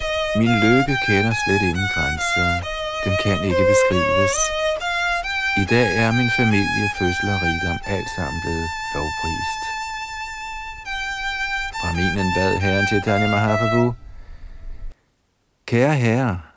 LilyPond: \new Staff \with { instrumentName = "violin" } { \time 4/4 \tempo 4 = 138 dis''4 f''4 g''4 gis''4 | fis''4 f''4 dis''2 | c''4 cis''4 dis''4 f''4 | g''4 gis''4 g''4 gis''4 |
g''2 a''2~ | a''1~ | a''4 g''2 a''8 g''8 | a''4 g''4 f''4 e''4 | }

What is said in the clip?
min lykke kender slet ingen grænse. Den kan ikke beskrives. I dag er min familie, fødsel og rigdom alt sammen blevet lovprist. Brahminen bad herren Chaitanya Mahaprabhu, Kære herre,